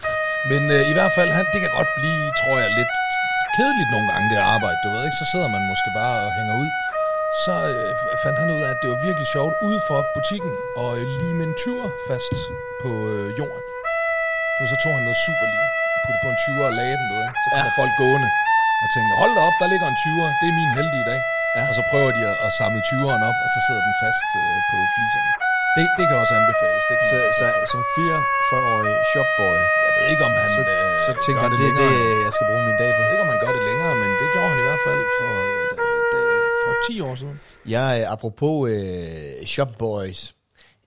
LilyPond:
\new Staff \with { instrumentName = "trumpet" } { \time 4/4 \tempo 4 = 52 dis''2 e''8 fis''8 gis''4 | fis''2 dis''2~ | dis''4 b'2. | e''2~ e''8 fis''8 gis''4 |
a''4 gis''4 e''2 | fis''4 gis''4 fis''8 e''8 dis''4 | cis''4 dis''2 cis''4 | dis''4 b'2 ais'4 | }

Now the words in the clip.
Men øh, i hvert fald, han, det kan godt blive, tror jeg, lidt kedeligt nogle gange, det arbejde, du ved ikke? Så sidder man måske bare og hænger ud. Så øh, fandt han ud af, at det var virkelig sjovt ude for butikken og øh, lime en 20'er fast på øh, jorden. Du så tog han noget superlim, puttede på en 20'er og lagde den, du ved, ikke? Så kommer Ja. ja. folk gående og tænker, hold da op, der ligger en 20'er, det er min heldige dag. Ja. Ja. Og så prøver de at, at samle 20'eren op, og så sidder den fast øh, på fliserne. Det, det kan også anbefales. Det kan man Så, så som 44-årig shopboy, jeg ved ikke, om han så, øh, så tænker han, det, det er længere. det, jeg skal bruge min dag på. Jeg ved ikke, om han gør det længere, men det gjorde han i hvert fald for, øh, da, da, for 10 år siden. Jeg, øh, apropos øh, shopboys,